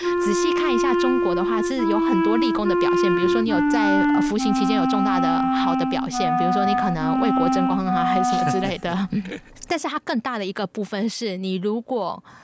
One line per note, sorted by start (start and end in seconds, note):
0.00 1.74 F4
1.74 2.61 E4
2.62 3.45 F4
3.45 4.32 D4
4.35 6.09 C4
6.09 6.96 B3
6.96 7.81 C4
7.81 8.68 B3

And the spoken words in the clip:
仔细看一下中国的话，是有很多立功的表现。比如说你有在服刑期间有重大的好的表现，比如说你可能为国争光啊，还是什么之类的。但是它更大的一个部分是你如果